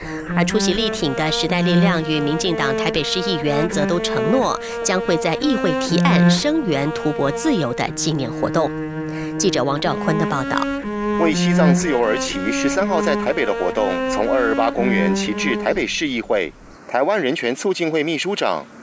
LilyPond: \new Staff \with { instrumentName = "cello" } { \time 4/4 \tempo 4 = 122 dis8 f8 g8 a8 ais4 f4 | ais4 a4 ais4 a8 g8 | a4 ais2 c'4 | f4 ais2. |
dis1 | gis4 cis'4 gis4 f4 | ais8 c'8 cis'4 gis4 ais4 | c'4 cis'4 g4 gis4 | }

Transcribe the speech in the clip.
而出席力挺的时代力量与民进党台北市议员则都承诺，将会在议会提案声援图博自由的纪念活动。记者王兆坤的报道：为西藏自由而骑，十三号在台北的活动，从二二八公园骑至台北市议会。台湾人权促进会秘书长、